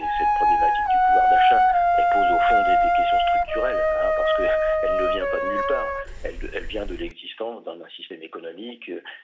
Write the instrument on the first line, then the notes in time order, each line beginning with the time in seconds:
flute
0.00 G#5
0.86 F#5
1.72 F5
3.47 D#5
5.19 C#5